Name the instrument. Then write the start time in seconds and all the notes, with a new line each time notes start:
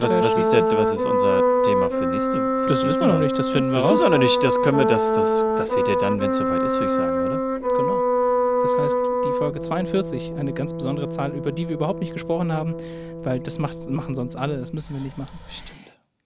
bassoon
0.00 A3
0.95 B3
1.89 C4
3.81 B3
4.70 A3
5.68 B3
6.17 C4
7.61 B3
9.50 E3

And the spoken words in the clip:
was, was, ist der, was ist unser Thema für nächste für das wissen wir noch nicht. Das finden wir Das raus. wissen wir noch nicht. Das können wir, das, das, das seht ihr dann, wenn es soweit ist, würde ich sagen, oder? Genau. Das heißt, die Folge 42, eine ganz besondere Zahl, über die wir überhaupt nicht gesprochen haben, weil das macht, machen sonst alle, das müssen wir nicht machen. Stimmt.